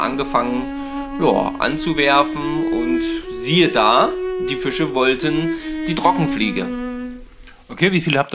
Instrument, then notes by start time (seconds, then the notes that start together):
viola
0.00 C#4
1.63 D#4
2.40 E4
3.23 F#4
5.20 E4
5.60 D#4
6.00 C#4
6.40 B3